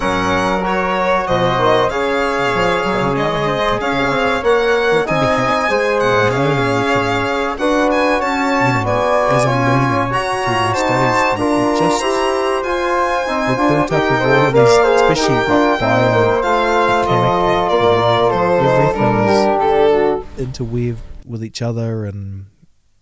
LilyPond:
<<
  \new Staff \with { instrumentName = "violin" } { \time 4/4 \tempo 4 = 95 fis''4 cis''4 dis''4 f''4~ | f''4 dis''4 f''4 fis''4 | gis''4. fis''8 f''2 | fis''8 gis''8 a''4 gis''2 |
ais''4 a''4 ais''2 | gis''2 g''4 f''4 | g''2 f''4 dis''4 | d''4 c''4 ais'4 a'4 | }
  \new Staff \with { instrumentName = "flute" } { \time 4/4 ais'2 c''4 cis''4~ | cis''4. c''8 cis''2 | dis''4 c''4 cis''2 | b'4 cis''4 d''4 cis''4~ |
cis''4 c''4 ais'4 c''4~ | c''2 ais'8 c''8 d''8 c''8 | ais'4 c''2 a'4 | ais'4 a'4. g'4 fis'8 | }
  \new Staff \with { instrumentName = "trombone" } { \time 4/4 cis'4 fis'2 gis'4~ | gis'2. ais'4 | dis'4 gis'2. | fis'2. f'4 |
fis'2 f'4 g'4 | f'4 dis'8 f'8 g'8 a'8 ais'8 gis'8 | g'8 f'8 dis'4 f'2~ | f'4. dis'8 d'2 | }
  \new Staff \with { instrumentName = "bassoon" } { \time 4/4 fis2 f8 dis8 cis4 | f8 fis8 gis4 cis'8 c'8 ais4 | c'4 gis4 cis'2 | d'4 cis'4 b4 cis'4 |
fis'8 f'8 dis'4 d'4 e'4 | f'4 c'8 d'8 dis'4 ais4 | dis'8 d'8 c'8 ais8 a4 f4 | ais4 f4 g4 d4 | }
>>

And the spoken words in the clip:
Yeah. You know, you're right. You're right. But And- on the other hand, it can fall off again. well, it can be hacked. Yeah. You know, and you can, you know, as I'm learning through my studies, like we're just, we're built up of all of these, especially like biomechanically. You know, we're Mm. everything is interweaved with each other and